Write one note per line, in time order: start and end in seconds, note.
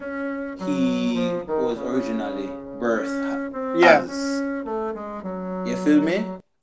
0.00 0.56 C#4
0.59 1.14 F#3
1.14 1.43 F3
1.46 1.74 D#3
1.74 2.90 C#3
2.93 3.51 C#4
3.52 4.06 C4
4.06 4.64 C#4
4.64 4.94 A3
4.94 5.22 G#3
5.22 6.39 F#3